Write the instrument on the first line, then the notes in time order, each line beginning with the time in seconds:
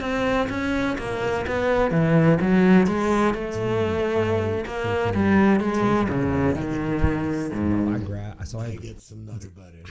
cello
0.00 C4
0.49 C#4
0.97 A#3
1.46 B3
1.90 E3
2.40 F#3
2.87 G#3
3.34 A3
4.66 A#3
5.14 G3
5.60 G#3
6.09 C#3
6.55 D#3
7.52 G#2